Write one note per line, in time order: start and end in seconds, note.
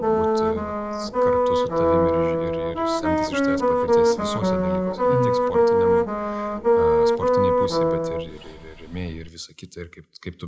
0.00 0.54 A3
0.54 1.09 G#3
1.12 1.67 B3
1.69 2.74 E3
2.74 3.02 E4
3.02 3.30 D#4
3.31 3.59 C#4
3.59 3.86 B3
3.86 4.14 A#3
4.17 4.40 G#3
4.40 4.95 F#3
4.96 5.51 B3
5.52 6.05 A#3
6.05 6.60 G#3
6.63 7.18 A#3
7.19 7.69 B3
7.69 8.24 E3